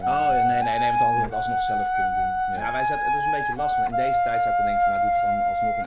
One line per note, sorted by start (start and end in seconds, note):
0.00 0.61 F#5
0.61 1.26 G#5
1.30 2.56 F#5
2.56 3.54 G#5
3.56 3.89 F#5
3.91 5.85 F5